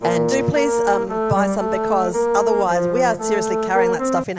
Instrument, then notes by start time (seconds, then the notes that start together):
bassoon
0.00 A#2
0.53 A#3
1.08 A3
1.33 G3
1.58 A3
2.12 A#3
2.67 F3
3.17 A3
3.72 A#3
3.98 C4